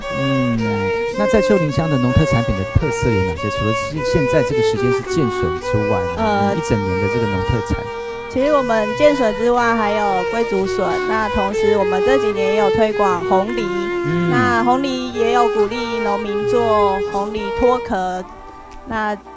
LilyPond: \new Staff \with { instrumentName = "violin" } { \time 4/4 \tempo 4 = 107 cis''4 ais'4 c''4 cis''4~ | cis''4 ais'4 cis''4 b'4 | a'8 g'8 fis'4 b'4 ais'4~ | ais'2. b'4~ |
b'4 ais'2 fis'4 | b'8 a'8 gis'4 a'4 gis'8 fis'8 | f'2. gis'4 | ais'4 gis'2 ais'4 | }